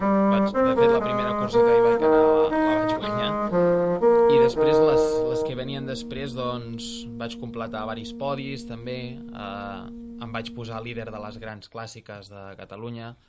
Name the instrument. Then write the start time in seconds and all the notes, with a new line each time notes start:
bassoon
0.00 G3
0.53 C4
0.75 A#3
0.99 G#3
1.52 A#3
1.99 D#3
2.49 D#4
3.01 G#3
3.50 F3
4.00 A#3
4.55 D#3
5.51 A#3